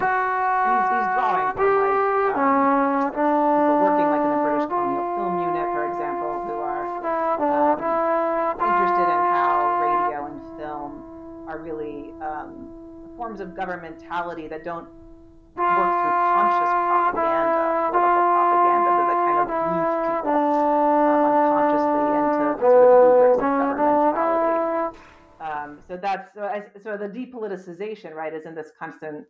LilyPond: \new Staff \with { instrumentName = "trombone" } { \time 4/4 \tempo 4 = 77 fis'2 g'4 cis'4 | d'2 f'2~ | f'4 e'8 d'8 e'4 f'4~ | f'4 e'2.~ |
e'1 | f'2 e'4 f'4~ | f'4 e'4 d'2~ | d'4 b4 cis'8 d'8 e'4 | }